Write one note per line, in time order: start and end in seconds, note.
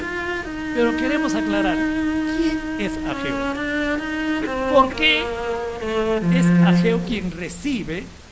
0.00 0.44 F4
0.44 3.11 D#4
3.11 3.55 C#4
3.55 3.99 D4
3.99 4.43 D#4
4.45 4.90 C4
4.92 5.80 A#3
5.80 6.21 A3
6.21 7.11 F3